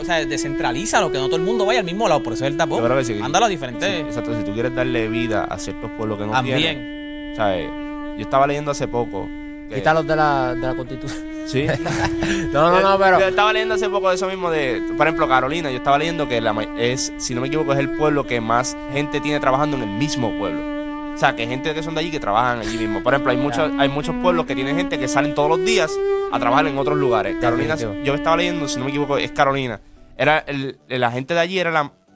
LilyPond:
\new Staff \with { instrumentName = "viola" } { \time 4/4 \tempo 4 = 65 e'4 fis'4 e'2 | d'4 e'4 d'2~ | d'2~ d'8. e'4 dis'16~ | dis'8. e'4 fis'2 e'16~ |
e'8. d'2 e'4 d'16~ | d'1~ | d'8 e'8 d'8 cis'8 b8 cis'8 d'8 fis'8 | g'8 cis'8 fis'8 e'8 d'2 | }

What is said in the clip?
O sea, descentralízalo, que no todo el mundo vaya al mismo lado. Por eso es el tapón. Yo creo que sí. Mándalo a Sí, diferentes. exacto, si tú quieres darle vida a ciertos pueblos que no también. tienen, ¿sabes? Yo estaba leyendo hace poco. que- Quítalos de la, de la constitución. Sí. No, no, no, pero... Yo estaba leyendo hace poco de eso mismo de, por ejemplo, Carolina. Yo estaba leyendo que la, es, si no me equivoco, es el pueblo que más gente tiene trabajando en el mismo pueblo. O sea, que gente que son de allí que trabajan allí mismo. Por ejemplo, hay muchos, hay muchos pueblos que tienen gente que salen todos los días a trabajar en otros lugares. Carolina, Definitivo. yo estaba leyendo, si no me equivoco, es Carolina. Era el- la gente de allí era la,